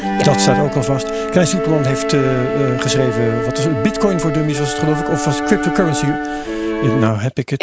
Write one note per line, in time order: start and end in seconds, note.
0.00 0.65 G3
0.00 0.66 D4
0.00 0.65 B4
0.00 0.63 G5
0.63 4.51 A3
0.63 4.48 C#4
0.63 7.08 A4
0.63 4.50 E5
4.48 6.41 D4
4.48 6.44 D4
4.48 6.46 F#5
6.45 7.08 A3
6.45 7.08 E4
6.45 7.08 C#5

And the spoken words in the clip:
Ja. Dat staat ook al vast. Krijn Soeterman heeft eh, eh, geschreven, wat was het? Bitcoin voor Dummies was het geloof ik. Of was het cryptocurrency? Eh, Nou heb ik het.